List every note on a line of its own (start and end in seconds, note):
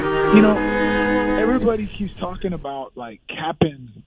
0.00 0.53 D#3
0.00 0.27 D#4
0.00 0.56 G4
0.00 0.54 A#4
0.27 0.53 C#4
0.53 1.60 G#2
0.53 1.60 B3
0.53 1.63 D#4
0.53 1.61 G#4